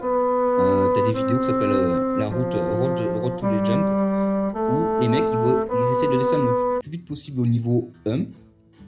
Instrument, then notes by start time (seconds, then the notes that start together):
bassoon
0.00 B3
1.12 C4
2.30 F3
3.41 G3
4.53 A3
5.68 B3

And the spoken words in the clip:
euh, t'as des vidéos qui s'appellent euh, la route euh, Road, Road to Legend, où les mecs, ils, ils essaient de descendre le plus vite possible au niveau 1.